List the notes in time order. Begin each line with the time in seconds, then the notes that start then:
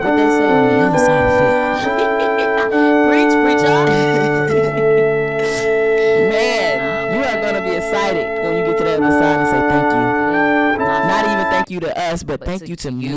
0.00 D4 A4 F#5
0.47 C4
0.91 B3 B4 G5
1.82 C#4 E4 A4
2.71 D4 F#5
3.59 D3
4.48 A3 C#4 E5
8.94 D4 F#5
10.32 G5
10.76 C#4 E4 A5